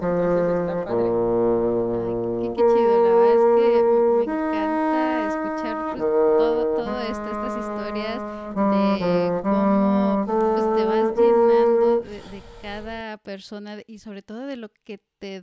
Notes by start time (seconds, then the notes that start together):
0.00 F3
0.87 A#2
2.56 A#3
4.25 D#4
5.97 D#3
6.85 G#3
8.54 G3
8.99 F3
9.42 G3
10.26 A3
11.15 A#3